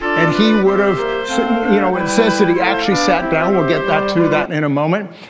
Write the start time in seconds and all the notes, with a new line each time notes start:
0.00 D4 F4 A4 D5
0.33 B4
0.62 C4 G4 C5 E5
0.97 A#3
1.27 A3 C4 F5
1.60 D4
1.91 G3 E4 B4 G5
2.54 A3 C5 F5
2.85 B3 D4 D5
3.16 C4 E4 G4 E5
3.36 F4
3.51 G4 C5
3.83 G3 D5
4.15 F4 B4